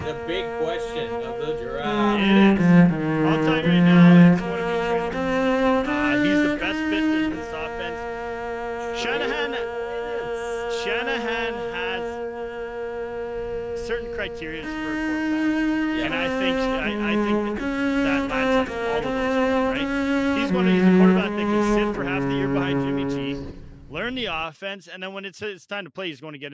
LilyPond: \new Staff \with { instrumentName = "cello" } { \time 4/4 \tempo 4 = 82 ais2~ ais8 gis8 g8 f8 | dis4 f4 ais4 c'4 | d'4 dis'4 ais2~ | ais1~ |
ais1 | dis'2 c'4 gis4 | cis'4 c'8 ais8 c'4 cis'4 | fis4 gis4 cis2 | }